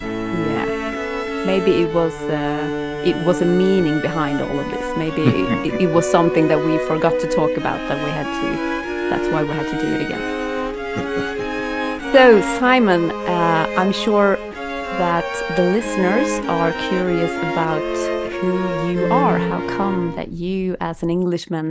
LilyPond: <<
  \new Staff \with { instrumentName = "violin" } { \time 4/4 \tempo 4 = 95 e''2. fis''4~ | fis''1~ | fis''4 d''4 dis''4 b'4 | gis''2. fis''4~ |
fis''4 f''8 fis''8 gis''4 fis''8 f''8 | dis''2. f''4 | g''4 gis''4 g''4 f''4 | dis''4 cis''4 c''8 ais'4. | }
  \new Staff \with { instrumentName = "violin" } { \time 4/4 a'1~ | a'2. b'4 | cis''4 b'2. | dis''4 cis''8 b'8 ais'2 |
gis'2. ais'4 | c''2. cis''4~ | cis''4 c''4 ais'4 gis'8 ais'8 | c''4 ais'4 a'4 f'4 | }
  \new Staff \with { instrumentName = "viola" } { \time 4/4 cis'2. d'4~ | d'1 | cis'4 fis'2 dis'4~ | dis'4 e'4 f'4 dis'4~ |
dis'4 cis'4 dis'4 cis'4 | gis'1 | ais'4 dis'4 cis'8 dis'8 f'4~ | f'2 dis'8 cis'4. | }
  \new Staff \with { instrumentName = "cello" } { \time 4/4 a,4 a8 b8 cis'8 a8 d4~ | d2 d'4 b4 | ais4 b2. | c'4 cis'4 d'4 dis'4 |
c'4 cis'4 c'4 ais4 | gis2. cis'8 c'8 | ais4 gis4 ais8 c'8 cis'4 | a4 ais4 f4 ais,4 | }
>>